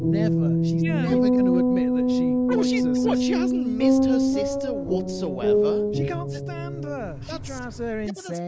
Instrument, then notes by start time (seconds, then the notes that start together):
tuba
0.00 E3
1.09 B3
3.79 C4
4.32 C#4
4.88 F#3
5.40 G#3
5.93 C#3